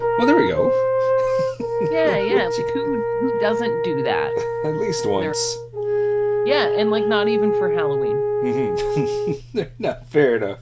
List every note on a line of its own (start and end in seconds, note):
0.00 0.52 A#4
0.53 1.57 C5
1.59 5.73 A#4
5.73 9.38 G#4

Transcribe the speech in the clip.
Well, there we go. Yeah, yeah. Like, who who doesn't do that? At least once. Yeah, and like not even for Halloween. hmm no, fair enough.